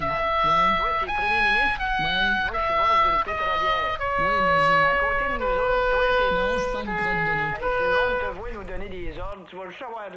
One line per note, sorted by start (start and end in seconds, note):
0.00 1.07 E5
1.07 1.79 G#5
1.79 2.51 F#5
2.53 3.25 E5
3.26 3.99 D#5
3.99 5.39 C#5
5.39 6.84 B4
6.86 7.58 G#4
7.61 8.33 B4